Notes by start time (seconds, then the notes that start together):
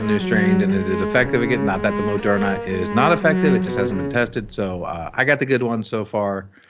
0.00 G#3
0.19 F#3
0.72 G#3
1.23 C#3
1.72 G#3
2.19 A#3
2.71 G#3
3.20 F#3
3.66 B2
3.92 C#3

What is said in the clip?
the new strains, and it is effective again. Not that the Moderna is not effective; it just hasn't been tested. So uh, I got the good one so far.